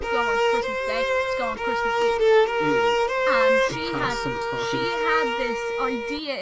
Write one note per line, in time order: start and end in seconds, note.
0.02 0.62 A#4
0.62 1.55 C5
1.57 2.19 A#4
2.19 2.46 A4
2.46 3.08 A#4
3.08 3.70 C5
3.71 6.19 A#4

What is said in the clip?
go on Christmas Day. Let's go on Christmas Eve." Mm. And she had some she had this idea